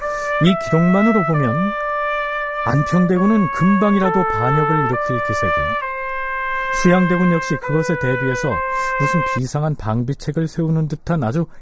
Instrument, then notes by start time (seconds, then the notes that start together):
trumpet
0.00 D5
0.45 E5
1.33 D5
3.15 C#5
4.03 A4
4.92 D5
5.81 C5
7.62 B4
8.50 C5